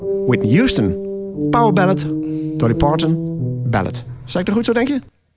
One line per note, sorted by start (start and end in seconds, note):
0.00 1.34 G3
1.34 2.01 D3
2.01 2.69 D#3
2.72 3.38 E3
3.38 4.06 B2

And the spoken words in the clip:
Whitney Houston. Power ballad. Dolly Parton. Ballad. Zeg ik dat goed zo, denk je?